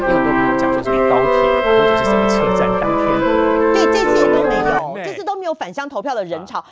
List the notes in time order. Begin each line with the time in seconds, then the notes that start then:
0.00 C3 E4 G4 C5
0.83 C4 G4 C5 E5
1.22 B3
1.62 A3 A4
2.03 G3
2.39 D5
2.45 F#3
2.81 G#3 E4 B4
3.20 A3 C5
3.59 A4
3.99 D3 F4 B4
4.41 B3 G#4 C5
4.63 F#4 D5